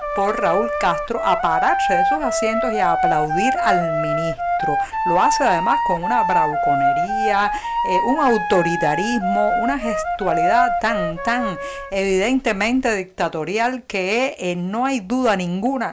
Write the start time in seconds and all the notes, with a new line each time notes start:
0.00 D5
1.13 E5
1.39 F#5
1.64 G5
2.19 E5
2.72 F#5
3.28 G5
3.55 F5
3.80 E5
4.37 F5
4.58 G5
4.91 A5
5.44 A#5
6.01 A5
6.52 F5
7.07 G5
7.32 G#5
7.61 A#5
8.15 G#5
9.20 F5
9.78 D#5
10.03 F5
10.18 F#5
10.28 F5
10.86 D#5
11.14 C#5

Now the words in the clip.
por Raúl Castro a pararse de sus asientos y a aplaudir al ministro. Lo hace además con una bravuconería, eh, un autoritarismo, una gestualidad tan, tan evidentemente dictatorial que eh, no hay duda ninguna,